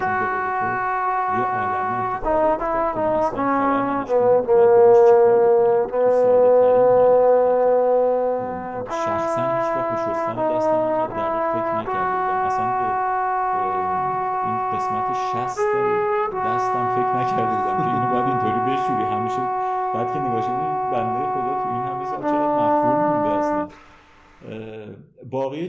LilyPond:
\new Staff \with { instrumentName = "trombone" } { \time 4/4 \tempo 4 = 81 fis'2. dis'8 e'8 | dis'8 cis'4 b8 ais2 | b1 | e'2 dis'4 e'4 |
fis'1~ | fis'4 gis'4 fis'2~ | fis'1~ | fis'2 d'2 | }